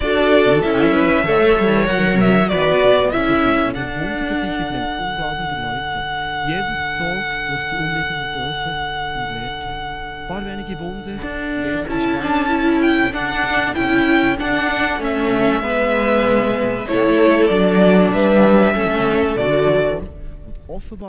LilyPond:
<<
  \new Staff \with { instrumentName = "violin" } { \time 4/4 \tempo 4 = 96 d''4 e''2 fis''8 e''8 | d''4 e''4 fis''2~ | fis''1~ | fis''1~ |
fis''2. a''4~ | a''8 g''8 fis''4 g''4 fis''4 | e''2. cis''4 | d''4 e''2 d''4 | }
  \new Staff \with { instrumentName = "violin" } { \time 4/4 a'4. b'8 cis''2 | b'4 a'2.~ | a'1~ | a'1~ |
a'1~ | a'1~ | a'4 b'2 a'4~ | a'4 b'4 a'2 | }
  \new Staff \with { instrumentName = "viola" } { \time 4/4 fis'4 e'4 a'4 ais'4 | fis'4 e'4 d'2~ | d'1~ | d'1~ |
d'2. e'8 d'8 | e'4 d'4 e'4 d'4 | cis'4 b2 e'4 | d'2 cis'4 fis'4 | }
  \new Staff \with { instrumentName = "cello" } { \time 4/4 d'4 cis'4 a8 g8 fis4 | b4 cis'4 d'2 | d1~ | d1~ |
d2 d'4 cis'4~ | cis'4 d'4 cis'4 d'4 | a4 gis2 a4 | fis4 g4 a4 d4 | }
>>